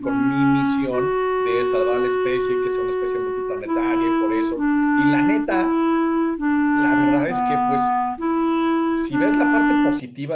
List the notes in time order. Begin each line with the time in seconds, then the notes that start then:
0.00 C#4
0.89 F#4
3.65 E4
4.55 D4
5.46 E4
6.37 D4
7.26 B3
8.17 E4
9.09 D4